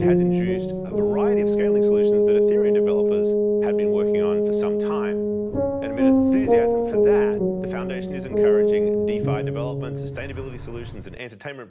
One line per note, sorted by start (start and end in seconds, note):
0.00 0.45 F3
0.45 0.91 F#3
0.92 5.53 G#3
5.53 5.97 C#4
5.97 6.43 C4
6.46 6.91 A#3
6.91 7.38 G#3
7.38 8.30 F#3
8.31 9.22 G#3
9.22 10.14 C#3